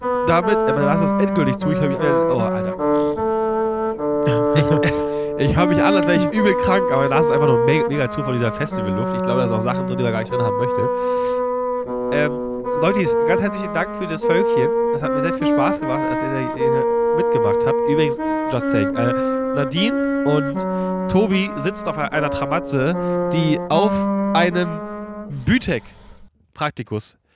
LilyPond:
\new Staff \with { instrumentName = "bassoon" } { \time 4/4 \tempo 4 = 76 b8 a8 g4 fis8 e8 fis8 d8 | a4 d2 d'4 | b4 ais4 gis4 fis4~ | fis4 b2 b,4 |
b8 ais8 gis4 ais4 c'8 d'8 | dis'4 ais2 dis'8 cis'8 | c'4 cis'4 fis4 gis4 | cis4 f4 g4 gis4 | }